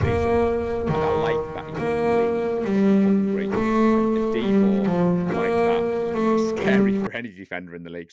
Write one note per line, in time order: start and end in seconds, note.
0.02 0.88 A#3
0.88 1.76 D#3
1.78 2.64 A#3
2.64 3.52 G3
3.55 4.42 A3
4.42 4.85 G3
4.85 5.29 F3
5.32 6.14 A#3
6.14 6.58 A3
6.61 7.05 G3